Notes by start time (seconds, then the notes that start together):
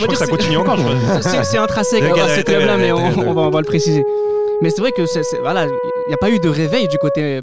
0.01 B4
1.21 C#5
1.78 B4
2.42 A#4
3.03 F#4
3.60 G#4
4.79 B4
6.62 C#5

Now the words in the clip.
ça continue encore. c'est- c'est intrinsèque à ce ouais, club-là, ouais, mais ouais, on, ouais, on va, on va le préciser. Mais c'est vrai que c'est- voilà, il n'y a pas eu de réveil du côté